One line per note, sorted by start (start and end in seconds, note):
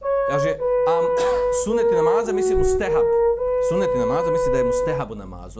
0.01 0.58 C#5
0.58 1.68 B4
1.68 2.25 A#4
2.25 2.81 F#4
2.84 3.37 A#4
3.37 5.07 B4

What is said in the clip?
kaže, a sunneti namaza misli mustehab. Sunneti namaza misli da je mustehab namazu.